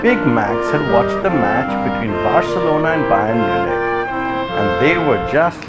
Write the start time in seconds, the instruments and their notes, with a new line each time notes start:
0.00 bassoon A#2, clarinet D4, oboe F4, flute A#4
0.41 bassoon A#3, clarinet F4, oboe A#4, flute D5
0.64 bassoon A3
0.82 bassoon G3, clarinet G4, flute D#5
1.24 bassoon F3, clarinet C4, oboe A4, flute F5
1.65 bassoon G3, oboe A#4
2.06 bassoon A3, clarinet F4, oboe C5, flute D#5
2.43 bassoon A#3, oboe A#4, flute D5
2.85 clarinet E4, oboe G4, flute C5
3.25 bassoon A3, clarinet F4, oboe C5, flute F5
3.65 bassoon A#3, oboe D5, flute G5
4.06 bassoon C4, clarinet E4, oboe C5
4.47 bassoon F3, clarinet A4, flute F5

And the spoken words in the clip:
Big Max had watched the match between Barcelona and Bayern Munich, and they were just